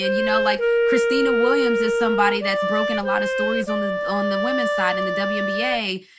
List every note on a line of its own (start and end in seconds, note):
0.00 0.58 C5
0.58 2.40 A#4
2.40 3.02 D5
3.03 3.64 C5
3.66 5.80 D5